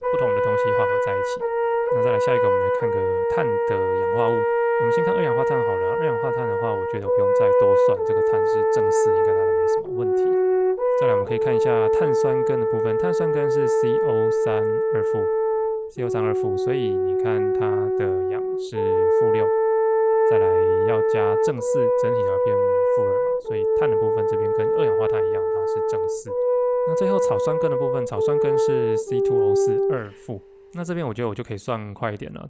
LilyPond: \new Staff \with { instrumentName = "horn" } { \time 4/4 \tempo 4 = 64 b'4. ais'8 b'4 ais'4~ | ais'2.~ ais'8 b'8~ | b'8 a'2 fis'4 b'8 | a'1~ |
a'4 fis'2. | a'2. b'4~ | b'4 a'2. | b'2 a'4 g'4 | }